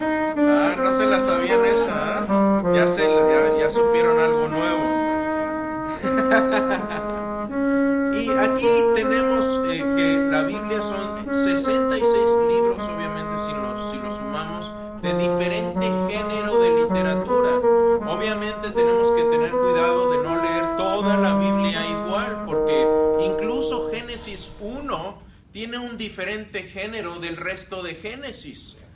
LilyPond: \new Staff \with { instrumentName = "bassoon" } { \time 4/4 \tempo 4 = 80 dis'8 d'8 c'4 ais8 gis8 g8 f8 | dis4 ais4 dis'2 | c'4 gis4 cis'4 c'8 ais8 | c'4 cis'4 gis4 cis'8 c'8 |
ais4 gis2. | f4 fis8 gis8 ais8 fis8 b8 ais8 | gis4 ais4 b4 e'4 | g4 gis4 dis2 | }